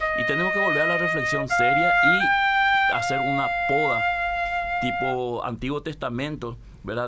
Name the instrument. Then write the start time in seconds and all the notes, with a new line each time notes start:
trumpet
0.00 D#5
1.49 F5
2.20 G5
2.93 F5